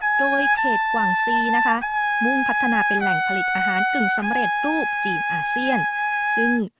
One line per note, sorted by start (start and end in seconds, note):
0.00 0.56 G#5
0.56 1.76 A5
1.81 3.01 G#5
3.01 4.21 F#5
4.21 6.61 G#5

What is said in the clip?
โดยเขตกวางซีนะคะมุ่งพัฒนาเป็นแหล่งผลิตอาหารกึ่งสำเร็จรูปจีนอาเซียนซึ่ง